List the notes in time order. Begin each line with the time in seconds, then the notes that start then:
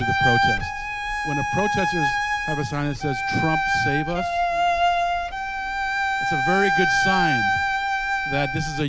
0.00 G5
0.60 G#5
2.99 G5
4.14 F5
5.31 G5